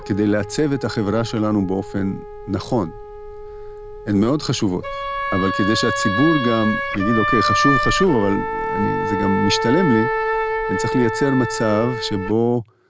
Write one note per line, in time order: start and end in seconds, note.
0.00 4.82 G#4
4.83 6.97 C#5
6.98 8.06 D5
8.06 12.31 A4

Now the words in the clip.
כדי לעצב את החברה שלנו באופן נכון. הן מאוד חשובות, אבל כדי שהציבור גם יגיד, אוקיי, חשוב, חשוב, אבל אני, זה גם משתלם לי, אני צריך לייצר מצב שבו...